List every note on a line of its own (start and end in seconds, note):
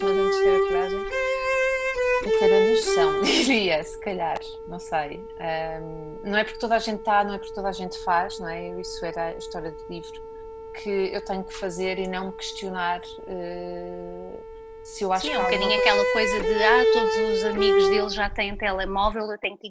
0.00 1.10 G4
1.10 1.95 C5
1.95 2.23 B4
2.26 2.83 A4
2.85 3.38 G4
3.38 15.26 A4
15.26 16.39 B4
16.42 17.55 A4
17.56 18.13 G4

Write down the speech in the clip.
mas antes de ter a coragem é ter a noção, diria, se calhar, não sei. Um, não é porque toda a gente está, não é porque toda a gente faz, não é? Isso era a história do livro, que eu tenho que fazer e não me questionar uh, se eu acho Sim, é um bocadinho coisa... aquela coisa de ah, todos os amigos dele já têm telemóvel, eu tenho que lhe